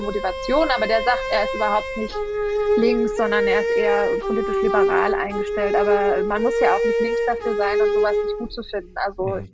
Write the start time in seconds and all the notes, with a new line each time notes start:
0.00 C5
2.11 G#4
3.16 A#4
4.21 G4
5.30 G#4
6.35 A#4
7.40 G#4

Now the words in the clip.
Motivation, aber der sagt, er ist überhaupt nicht links, sondern er ist eher politisch liberal eingestellt. Aber man muss ja auch nicht links dafür sein und sowas nicht gut zu finden. Also mhm. ich